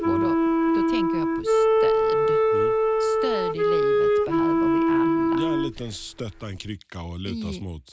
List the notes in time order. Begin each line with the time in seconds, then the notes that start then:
0.00 E4
1.43 A4
3.55 G#4
4.28 E4